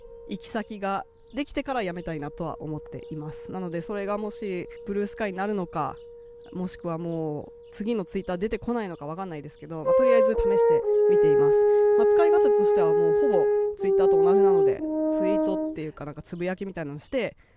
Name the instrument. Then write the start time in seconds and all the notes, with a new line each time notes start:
horn
0.00 A#4
9.84 C5
10.34 A#4
10.82 G#4
13.78 G4
14.79 D#4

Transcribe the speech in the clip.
行き先ができてからやめたいなとは思っています。なのでそれがもしブルースカイになるのか、もしくはもう次のツイッター出てこないのかわかんないですけど、まあとりあえず試してみています。まあ使い方としてはもうほぼツイッターと同じなので、ツイートっていうかなんかつぶやきみたいなのして、